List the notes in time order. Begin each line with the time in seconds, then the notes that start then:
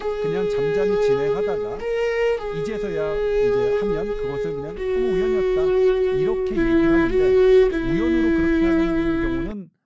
0.00 G#4
1.80 A#4
2.38 G#4
4.77 F#4
6.55 E4
7.10 F#4
7.71 E4